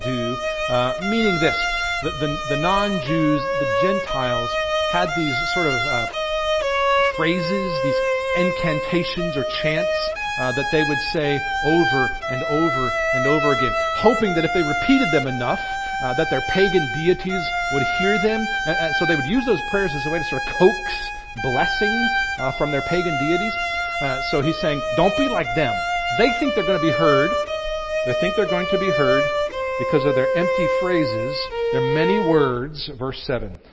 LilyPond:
\new Staff \with { instrumentName = "violin" } { \time 4/4 \tempo 4 = 59 dis''4 f''4 dis''4 cis''4 | dis''4 f''4 dis''8 cis''8 c''4~ | c''4 dis''4 gis''4 g''4 | e''2 f''4 g''4~ |
g''4 f''4 g''4 gis''4~ | gis''4 g''4 f''2 | dis''4 f''4 d''4 dis''4 | d''4 c''2 ais'4 | }